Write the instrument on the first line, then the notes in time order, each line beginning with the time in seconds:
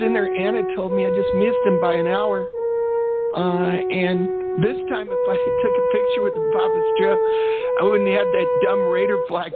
horn
0.00 F#4
0.88 B4
2.53 A#4
3.38 F#4
5.07 B4
6.33 A4
7.60 B4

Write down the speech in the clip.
in there. Anna told me I just missed him by an hour. Uh, and this time, if I took a picture with him, Papa Joe, I wouldn't have had that dumb Raider flag